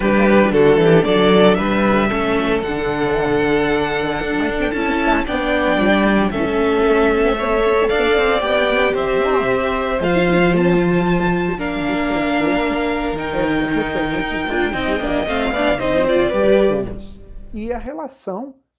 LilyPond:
<<
  \new Staff \with { instrumentName = "violin" } { \time 4/4 \tempo 4 = 114 b'4 a'4 d''4 e''4~ | e''4 fis''2.~ | fis''8. g''16 a''4 g''2 | e''2. f''4 |
g''4 e''2 f''4 | a''2 f''2~ | f''4 g''2.~ | g''4 f''4 dis''8 d''4. | }
  \new Staff \with { instrumentName = "violin" } { \time 4/4 g'4 fis'8 g'8 a'4 b'4 | a'1~ | a'2 d''2 | a'2 cis''4 d''4~ |
d''4 c''2.~ | c''2 ais'2~ | ais'1 | dis''4. d''8 c''4 b'4 | }
  \new Staff \with { instrumentName = "viola" } { \time 4/4 d'1 | cis'4 d'2.~ | d'4 e'4 d'2 | cis'2 a'2 |
g'2. f'4~ | f'2 d'2~ | d'4 dis'2~ dis'8 f'8 | dis'8 d'8 c'8 d'8 dis'8 f'8 g'4 | }
  \new Staff \with { instrumentName = "cello" } { \time 4/4 g4 d8 e8 fis4 g4 | a4 d2. | d'4 cis'4 b4 g4 | a2. d'8 c'8 |
b4 c'2 f4~ | f2 ais2~ | ais4 dis2 dis'8 d'8 | c'8 ais8 a8 b8 c'4 g4 | }
>>